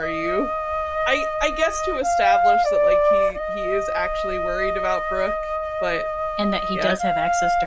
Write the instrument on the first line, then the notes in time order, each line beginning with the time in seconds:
flute
0.00 D#5
2.02 F5
2.64 D5
3.33 D#5
6.98 F5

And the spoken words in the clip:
are you?" I I guess to establish that like he he is actually worried about Brooke, but and that he yeah. does have access to